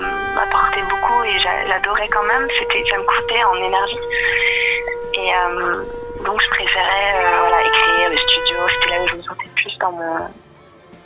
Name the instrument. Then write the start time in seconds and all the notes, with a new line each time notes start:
oboe
0.01 G4
2.04 A#4
7.12 A4
8.12 B4